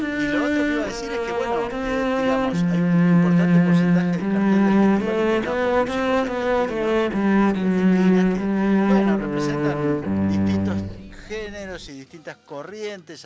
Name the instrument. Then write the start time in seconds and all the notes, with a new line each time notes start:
cello
0.00 D4
0.88 A#3
1.70 C4
2.52 F3
4.20 G3
5.00 A3
5.45 B3
5.87 C4
6.27 B3
6.68 A3
7.13 G3
7.54 F#3
8.37 G3
9.19 D3
10.05 G2